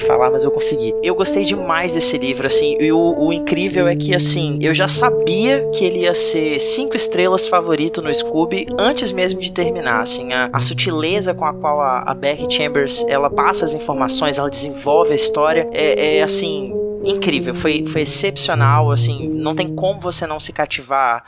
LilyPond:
\new Staff \with { instrumentName = "tuba" } { \time 4/4 \tempo 4 = 97 a2 d'8 cis'8 b4 | a4 d'4 d2 | a1~ | a4 ais4 b4 fis8 ais8 |
b4 b,4 fis2 | b4 ais8 gis8 ais8 c'8 cis'4 | a4 ais8 gis8 g4 gis8 g8 | f8 dis8 cis4 ais,4 dis4 | }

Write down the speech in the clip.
falar, mas eu consegui. Eu gostei demais desse livro, assim, e o, o incrível é que, assim, eu já sabia que ele ia ser cinco estrelas favorito no Scooby antes mesmo de terminar, assim, a, a sutileza com a qual a, a Becky Chambers, ela passa as informações, ela desenvolve a história, é, é assim, incrível, foi, foi excepcional, assim, não tem como você não se cativar